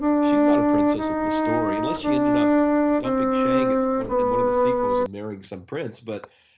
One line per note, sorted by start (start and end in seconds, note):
0.00 0.97 D4
0.97 1.98 D#4
2.02 3.02 D4
3.02 4.04 C4
4.08 5.06 B3